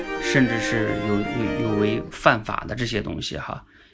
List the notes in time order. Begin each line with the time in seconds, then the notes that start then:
0.00 D#4 G5
0.06 G4 A#4
0.21 D4 F4
0.42 C4 D#4 C5
0.64 A#3
0.83 G#3 F5
1.23 A#3 D4 A#4
1.44 D#5
1.65 D#3 G4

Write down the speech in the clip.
甚至是有有有违犯法的这些东西哈，